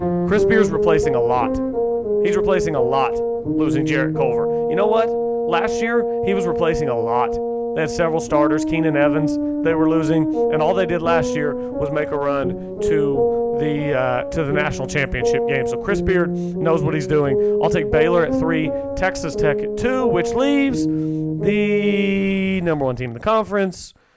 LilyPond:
\new Staff \with { instrumentName = "tuba" } { \time 4/4 \tempo 4 = 87 f8 g8 gis8 ais8 c'8 ais8 gis4 | ais4 dis4 ais2~ | ais1 | dis'4 d'4 dis'4 ais4 |
b4 cis'4 fis8 gis8 ais4 | cis'4 fis4 ais4 f4 | fis4 gis4 ais8 c'8 cis'4 | gis4 ais4 dis4 gis4 | }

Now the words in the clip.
Chris Beard's replacing a lot. He's replacing a lot, losing Jarrett Culver. You know what? Last year, he was replacing a lot. They had several starters. Keenan Evans, they were losing, and all they did last year was make a run to the uh, to the national championship game. So Chris Beard knows what he's doing. I'll take Baylor at three, Texas Tech at two, which leaves the number one team in the conference